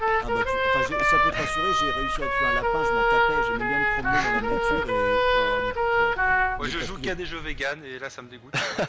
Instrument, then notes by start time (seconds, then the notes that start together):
oboe
0.00 A4
0.28 A#4
0.45 C5
0.90 D5
1.32 D#5
2.20 C#5
2.62 A#4
3.59 G#4
4.03 F#4
4.22 G#4
4.42 A#4
4.87 B4
5.75 A#4
6.16 F#4